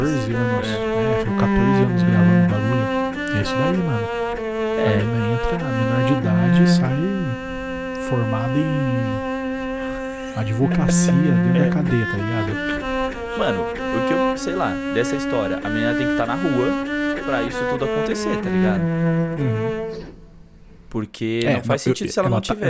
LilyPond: \new Staff \with { instrumentName = "cello" } { \time 4/4 \tempo 4 = 96 c'8 b8 a4 g4 f4 | c'4 d'8 c'8 ais4 a4 | ais4 c'4 f4 c'4~ | c'1~ |
c'4 f2 f'8 e'8 | d'8 c'8 ais4 c'4 cis'4~ | cis'4 d'4 cis'4 d'8 cis'8 | b8 a8 gis8 fis8 e4 a4 | }